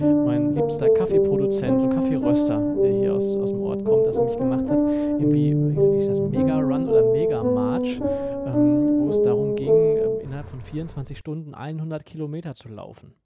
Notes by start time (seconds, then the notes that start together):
0.00 D4
0.56 A#3
0.81 A3
1.09 G3
1.65 C4
2.22 D4
2.75 G3
3.85 A3
4.15 A#3
4.39 C4
4.67 D4
5.19 D3
5.75 G3
6.35 C4
6.87 A3
7.41 B3
8.00 C#4
8.52 D4
9.07 G#3
9.66 A3